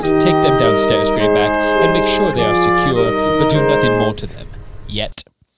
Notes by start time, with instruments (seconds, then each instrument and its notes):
0.00 tuba D#3, horn D#4, flute G4, oboe D#5
0.58 tuba G3, flute A#4
1.17 tuba G#3, flute G#4, oboe C5
1.74 tuba G3
2.35 tuba F3, horn F4, oboe D5
2.94 tuba G3, horn D#4, flute A#4, oboe D#5
3.25 tuba D#3
3.52 tuba G#3, oboe C5
3.82 flute G#4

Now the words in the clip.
Take them downstairs, Greyback, and make sure they are secure, but do nothing more to them. Yet.